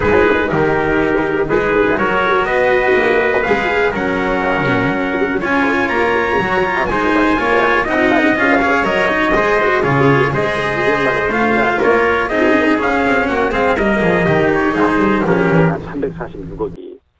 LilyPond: <<
  \new Staff \with { instrumentName = "trumpet" } { \time 4/4 \tempo 4 = 122 b'4 ais'2 b'4 | cis''4 dis''2 f''4 | fis''2. gis''4 | ais''2 gis''2 |
fis''4 f''4 dis''2 | cis''4 dis''2 f''4 | cis''4 dis''4 f''4 fis''8 f''8 | dis''4. cis''8 c''4 ais'4 | }
  \new Staff \with { instrumentName = "trumpet" } { \time 4/4 gis'4 g'2 gis'4 | ais'4 b'2. | ais'2. cis''4~ | cis''2 c''4 cis''4 |
dis''4. cis''4. c''4 | gis'4 c''2. | ais'4 gis'2 fis'8 gis'8 | ais'8 gis'8 g'4 gis'4 g'4 | }
  \new Staff \with { instrumentName = "cello" } { \time 4/4 dis'1 | fis'2. gis'4 | cis'2. f'4~ | f'4 fis'8 f'8 dis'4 f'4 |
dis'4 f'8 gis'8 ais'8 dis'8 gis'8 fis'8 | f'4 gis'2 f'4~ | f'4 dis'4 cis'4. c'8 | ais4 dis'2 cis'4 | }
  \new Staff \with { instrumentName = "double bass" } { \time 4/4 gis4 dis2 gis4 | fis4 b4 ais4 gis4 | fis2. cis'4 | ais4 fis4 gis4 ais4 |
c'4 cis'4 fis4 gis4 | cis4 gis2 a4 | ais4 c'4 cis'8 c'8 ais8 gis8 | g8 f8 dis4 gis8 g8 f8 e8 | }
>>